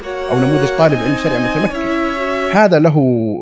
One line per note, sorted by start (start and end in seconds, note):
0.00 0.85 A#3
0.00 0.87 F#4
0.00 0.87 C#5
0.00 0.88 F#5
0.85 1.71 C4
0.85 1.73 D#4
0.85 1.69 D#5
0.85 1.74 G#5
1.69 2.57 C#4
1.69 2.16 E4
1.69 2.55 C#5
1.69 2.57 E5
2.16 2.57 F#4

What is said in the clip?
أو نموذج طالب علم شرعي متمكن. هذا له